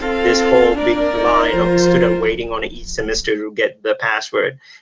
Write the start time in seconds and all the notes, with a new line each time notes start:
0.00 C4 F4 A4 F5
0.74 A#3 D4 A#4 D5
1.16 D#4
1.49 F3 F4 C5